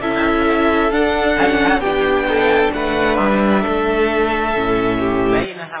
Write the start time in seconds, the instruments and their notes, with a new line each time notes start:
0.00 cello C#4, viola E4, violin A4 E5
0.91 viola D4, cello D4, violin F#5
1.37 viola C#4
1.77 cello B3, viola D4, violin G4 G5
2.28 violin A4
2.73 cello A3, violin B4 F#5
3.16 cello G3, violin E5
3.61 cello A3, violin A4
4.55 cello A2, viola C#4
4.99 violin G4